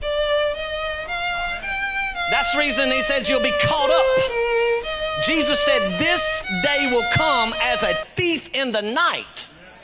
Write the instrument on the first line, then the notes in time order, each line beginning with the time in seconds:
violin
0.02 D5
0.54 D#5
1.07 F5
1.62 G5
2.14 F5
2.66 D#5
3.23 D5
3.79 C5
4.28 A#4
4.83 D#5
5.35 D5
5.89 D#5
6.43 F#5
6.96 F5
7.51 D#5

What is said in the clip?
That's the reason he says you'll be caught up. Jesus said, This day will come as a thief in the night.